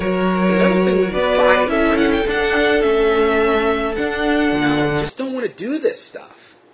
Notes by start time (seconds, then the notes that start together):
0.00 F#3 F#4 A#4 C#5
1.12 B3 B4 D5
1.66 C#4 E4 A4 E5
1.97 F#5
2.12 G5
2.27 D4 F#5
2.81 A3 C#4 E5
3.95 D4 F#5
4.51 D3